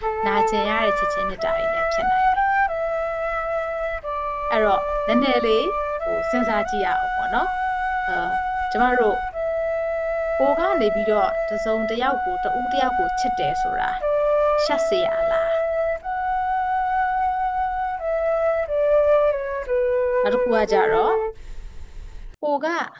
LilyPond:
\new Staff \with { instrumentName = "flute" } { \time 4/4 \tempo 4 = 90 a'4 d''4 e''4 fis''8 g''8 | e''2 d''2~ | d''4 e''4 fis''2~ | fis''2 e''2~ |
e''2 fis''2~ | fis''4 d''4 e''2 | fis''2. e''4 | d''4 cis''8 b'4. a'4 | }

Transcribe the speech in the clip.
နာကျင်ရတဲ့ချစ်ချင်းမြတ်တာတွေလည်းဖြစ်နိုင်တယ်အဲ့တော့နည်းနည်းလေးဟိုစဉ်းစားကြည့်ရအောင်ပေါ့နော်အာကျမတို့ကိုကနေပြီးတော့တစုံတယောက်ကိုတဦးတယောက်ကိုချစ်တယ်ဆိုတာရှက်စရာလားနောက်တစ်ခုကကြတော့ကိုက